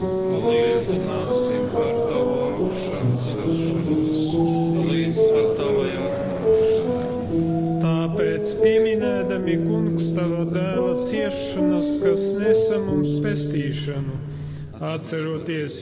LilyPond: \new Staff \with { instrumentName = "tuba" } { \time 4/4 \tempo 4 = 140 fis4 ais4 fis4 b4 | ais4 b4 fis4 b,4 | e4 dis4 e2 | a4 gis8 fis8 cis'4 a4 |
b4 e2 gis4 | a4 b4 e2~ | e4 b4 cis'4 d'4 | g4 a4 d2 | }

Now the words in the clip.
un liecināsim par tavu augšanu celšanos, līdz pat tavai atnākšanai. Tāpēc, pieminēdami kungs tava dēla ciešanas, kas nesa mums pestīšanu, atceroties